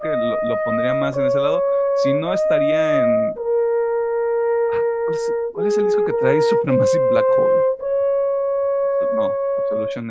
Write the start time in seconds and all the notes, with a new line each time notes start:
0.00 D#5
1.13 C#5
2.24 D#5
3.36 A#4
5.55 G#4
6.10 A#4
6.67 C5
7.79 C#5